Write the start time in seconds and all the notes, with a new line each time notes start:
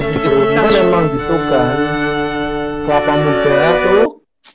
0.00 A3 C#4 A4 E5
1.16 D3 D4 F#5
2.89 D4 F#4 D5
3.22 C#4
3.48 B3 B4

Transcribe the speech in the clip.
susu kan emang gitu kan. Kelapa muda tuh